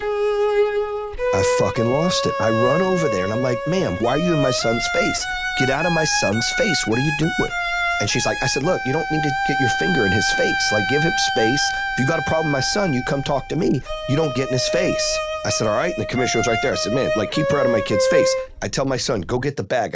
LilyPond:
\new Staff \with { instrumentName = "violin" } { \time 4/4 \tempo 4 = 104 gis'2 b'4 cis''4~ | cis''2. dis''4 | f''4 fis''4 gis''4 fis''4 | gis''8 fis''8 f''4 gis''4 g''4~ |
g''1~ | g''1 | dis''1 | f''4 dis''4 cis''4 c''4 | }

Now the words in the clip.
I fucking lost it. I run over there and I'm like, ma'am, why are you in my son's face? Get out of my son's face. What are you doing? And she's like, I said, look, you don't need to get your finger in his face. Like, give him space. If you got a problem with my son, you come talk to me. You don't get in his face. I said, all right. And the commissioner was right there. I said, man, like, keep her out of my kid's face. I tell my son, go get the bag.